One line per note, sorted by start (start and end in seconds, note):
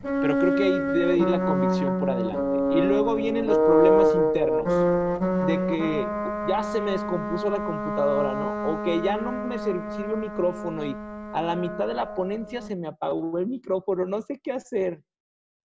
0.03 1.18 C#4
1.18 2.31 F#3
2.31 3.46 C#3
3.46 4.61 D#3
4.64 5.19 F3
5.19 5.76 F#3
5.77 12.69 G#3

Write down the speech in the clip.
Pero creo que ahí debe ir la convicción por adelante. Y luego vienen los problemas internos de que ya se me descompuso la computadora, ¿no? O que ya no me sirve un micrófono y a la mitad de la ponencia se me apagó el micrófono, no sé qué hacer.